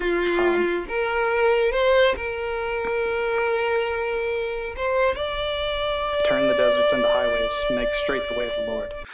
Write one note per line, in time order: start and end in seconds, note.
0.00 0.85 F4
0.88 1.71 A#4
1.71 2.15 C5
2.16 4.75 A#4
4.76 5.15 C5
5.15 9.04 D5